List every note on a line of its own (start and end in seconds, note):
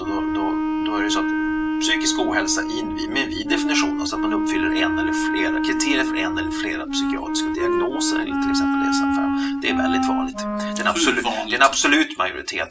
0.00 3.42 D#4
3.42 4.10 D4
4.10 6.85 D#4
6.85 7.19 C#4
7.22 7.55 D#4
7.55 7.89 F4
7.89 8.23 D#4
8.25 9.63 C#4
9.64 10.30 C4
10.30 10.99 G#3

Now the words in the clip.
Och då, då, då är det så att psykisk ohälsa in, med en vid definition, alltså att man uppfyller en eller flera kriterier för en eller flera psykiatriska diagnoser enligt till exempel DSM-5. Det är väldigt vanligt. Det är absolut? Det är en absolut majoritet.